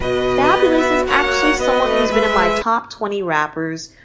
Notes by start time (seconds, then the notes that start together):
0.00 B2 F#4 B4 D#5
0.53 B3
0.77 E5
1.06 A#3 C#5 F#5
1.57 B3 B4 D#5
1.82 A3
2.10 G#3 G#4 E5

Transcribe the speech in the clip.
Fabolous is actually someone who's been in my top 20 rappers